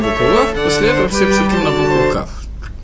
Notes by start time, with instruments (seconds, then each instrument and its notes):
0.00 cello A3, viola A4, violin C#5 E5
0.54 cello D3, violin D5 F#5
0.82 violin C5
1.09 cello G3, viola G4, violin B4 G5
1.49 violin C5 A5
1.60 cello D3, viola F#4, violin D5
1.89 violin C5